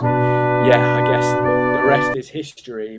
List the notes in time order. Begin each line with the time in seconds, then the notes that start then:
0.00 B2 D4 F#4 B4
1.44 B3 D5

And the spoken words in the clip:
And yeah, I guess the rest is history.